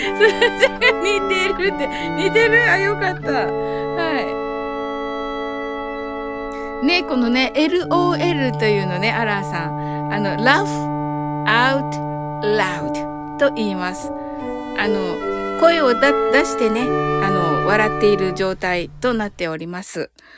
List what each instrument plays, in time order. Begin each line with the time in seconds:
0.00 tuba G3, saxophone D4, viola B4, oboe G5
0.79 tuba A3, saxophone C#4, viola A4, oboe E5
1.17 tuba G3
1.60 tuba F#3, saxophone D4, oboe F#5
1.99 tuba E3
2.41 tuba D3
3.17 tuba A3, saxophone C#4, oboe E5
7.78 tuba D3, saxophone D4, oboe F#5
12.80 tuba D4
14.01 tuba C#4
14.40 tuba B3, viola B4
14.82 tuba A3
15.20 tuba G3, oboe E5
16.01 tuba A3, saxophone C#4, viola A4
16.79 tuba D3, saxophone F#4, oboe D5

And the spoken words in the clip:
それじゃ似てるって。似てる？あ、よかった。はい。ね、このね、LOL というのね、アラーさん。あの、laugh out loud と言います。あの、声を出してね、あの、笑っている状態となっております。